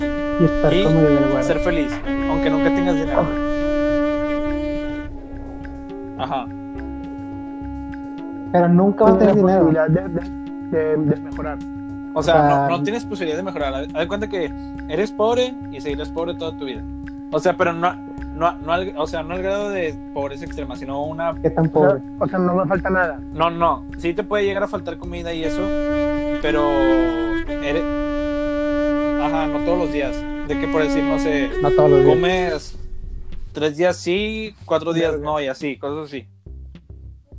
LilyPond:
\new Staff \with { instrumentName = "viola" } { \time 4/4 \tempo 4 = 59 d'2 cis'4 d'4~ | d'4 cis'2.~ | cis'1~ | cis'1~ |
cis'1~ | cis'1~ | cis'4 d'4 e'4 d'4~ | d'2 cis'4 fis'4 | }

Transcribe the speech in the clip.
Y estar Y con Maribel Guardia. Ser feliz, aunque nunca tengas dinero. Ajá. Pero nunca va a tener Tienes la dinero. posibilidad de, de- de- de mejorar. O sea, sea, no, no tienes posibilidad de mejorar. Haz de cuenta que eres pobre y seguirás pobre toda tu vida. O sea, pero no, no, no al, o sea, no al grado de pobreza extrema, sino una... ¿Qué tan pobre? o sea, no me falta nada. No, no, sí te puede llegar a faltar comida y eso, pero eres... Ajá, no todos los días. De que por decir, no sé, No todos los días. comes tres días sí, cuatro días no y así, cosas así.